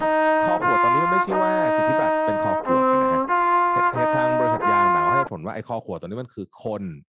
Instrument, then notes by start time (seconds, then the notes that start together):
trombone
0.00 D#4
0.61 F4
1.32 D#4
2.64 C4
3.28 F4
3.94 D#4
4.60 F4